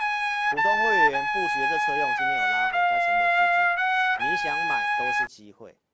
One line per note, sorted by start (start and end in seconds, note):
0.00 0.54 G#5
0.56 1.10 A5
1.12 2.18 G#5
2.18 2.72 F#5
2.72 3.77 F5
3.77 4.17 F#5
4.19 5.26 G#5